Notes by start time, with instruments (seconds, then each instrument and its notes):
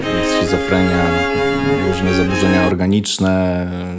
0.00 cello C4, viola D#4, violin G#4 D#5
0.46 viola C#4, cello C#4, violin F5
1.35 cello C#3
1.81 cello C#4
2.05 violin G5
2.26 cello C4, viola D#4, violin G#5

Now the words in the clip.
schizofrenia, różne zaburzenia organiczne,